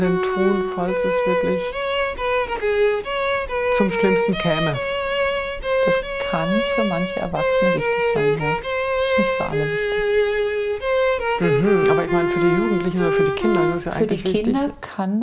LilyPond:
\new Staff \with { instrumentName = "violin" } { \time 4/4 \tempo 4 = 139 fis'2 b'2 | cis''4 b'8. ais'16 gis'4 cis''4 | b'4 ais'4 dis''4 cis''4~ | cis''4 c''4 cis''2~ |
cis''4 c''4 ais'4 gis'8 ais'8 | c''2 gis'2~ | gis'4 c''4 ais'8 gis'8 g'4 | f'2 g'4 f'4 | }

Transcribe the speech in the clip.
denn tun, falls es wirklich zum Schlimmsten käme? Das kann für manche Erwachsene wichtig sein, ja. Ist nicht für alle wichtig. Mhm, aber ich meine, für die Jugendlichen oder für die Kinder ist es ja für eigentlich wichtig. Für die Kinder kann